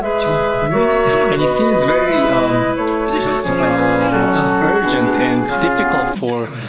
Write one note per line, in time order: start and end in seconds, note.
0.00 0.68 G#3
0.00 0.69 G#4
0.00 0.70 B4
0.00 1.37 E5
0.70 1.36 A#3
0.70 2.06 F#4
0.70 1.38 C#5
1.36 2.04 B3
1.36 3.09 B4
1.36 2.06 D#5
2.06 2.76 G#3
2.06 3.09 E4
2.06 2.39 E5
2.39 2.73 D#5
2.75 3.43 A3
2.75 3.75 C#5
3.09 3.43 F#4
3.09 3.43 A4
3.43 4.11 F3
3.43 4.79 C#4
3.43 4.11 G#4
3.75 4.10 B4
4.10 4.80 F#3
4.10 5.47 F#4
4.10 4.78 A4
4.79 5.47 B2
4.79 5.47 D4
4.79 6.15 G#4
5.47 6.15 C#3
5.47 5.78 C#4
5.47 6.15 F4
5.78 6.12 B3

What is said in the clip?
And it seems very um, uh, urgent and difficult for